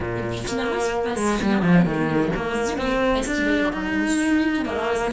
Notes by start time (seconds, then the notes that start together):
0.00 A#2
0.47 A#3
1.15 G#3
1.42 G3
1.62 F3
1.85 D#3
2.36 A#3
2.77 C4
3.26 D4
3.73 D#4
4.65 A#3